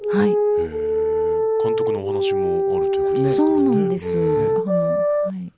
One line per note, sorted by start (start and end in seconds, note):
0.00 0.66 G#4
0.70 2.01 A4
2.01 3.99 G4
4.01 4.66 A4
4.66 5.30 D5